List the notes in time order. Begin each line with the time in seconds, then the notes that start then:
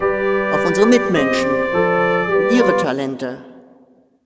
0.00 G3 G4 B4 D5
1.13 C4 C5 D#5
1.42 D5
1.72 F3 A4
2.27 G3 G4 B4
2.59 F4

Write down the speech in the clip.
auf unsere Mitmenschen und ihre Talente.